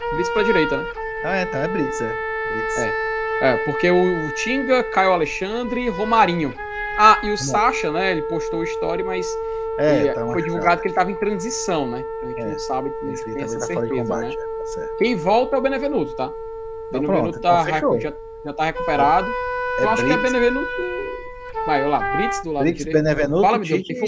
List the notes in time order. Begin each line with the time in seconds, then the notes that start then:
0.00 A#4
0.95 A4
5.61 B4
6.55 G#4
7.47 A4
18.74 B4
21.54 A4
21.98 G4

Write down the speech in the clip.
Brits pra direita, né? Ah, é, então é Brits, é. Brits. É. é porque o, o Tinga, Caio Alexandre, Romarinho. Ah, e o Sacha, né? Ele postou o story, mas é, é, tá foi divulgado que ele estava em transição, né? Então a gente é, não sabe, tem essa tá certeza, combate, né? É, tá Quem volta é o Benevenuto, tá? Então, Benevenuto tá, então já, já tá recuperado. É então acho Brits. que é Benevenuto. Vai, olha lá, Brits do lado Brits, direito. Benevenuto, Fala, me Deus,